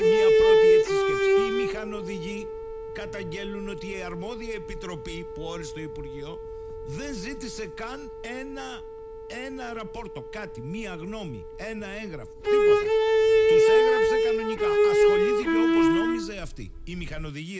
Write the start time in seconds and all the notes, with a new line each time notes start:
0.00 A4
0.86 G4
1.72 A4
12.45 G#4
12.86 A4
14.57 G#4
15.45 E4